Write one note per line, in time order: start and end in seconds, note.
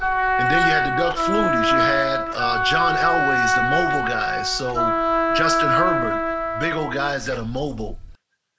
0.00 1.15 F#4
1.15 2.35 E4
2.38 4.73 F#4
4.73 7.13 E4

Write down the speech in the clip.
And then you had the Doug Fluties, you had uh, John Elway's, the mobile guys. So Justin Herbert, big old guys that are mobile.